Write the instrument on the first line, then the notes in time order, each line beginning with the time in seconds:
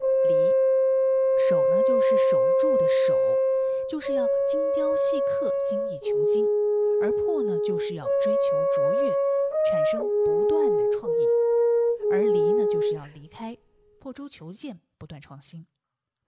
horn
0.00 C5
4.02 C#5
6.02 G#4
8.02 C#5
9.51 D#5
9.99 G#4
11.04 A#4
12.00 G#4